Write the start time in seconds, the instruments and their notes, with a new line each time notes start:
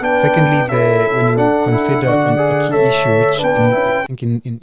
0.00 tuba B3, trombone D4, horn B4, trumpet G5
0.67 tuba C#4, trombone E4, horn A4, trumpet E5
1.36 trombone D4, tuba D4, trumpet F#5
1.71 trombone E4
2.04 tuba D3, trombone F#4, horn D5
2.37 trombone G#4
2.70 tuba A3, trombone A4, horn C#5, trumpet E5
3.37 tuba B3, trombone D4, horn B4
3.43 trumpet G5
3.70 tuba C#4, trombone E4